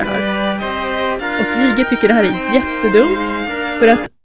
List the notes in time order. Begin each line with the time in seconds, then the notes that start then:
0.00 G3 G4 B4 D5
0.58 C4 C5 D#5
1.19 D4 F4 A#4 F5
1.76 D#4 G5
2.06 D4
2.32 C4 C5
2.64 A#3
2.91 G#3 F5
3.45 A#3 D4 A#4
3.79 G#4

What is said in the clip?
är här. Och Jige tycker det här är jättedumt för att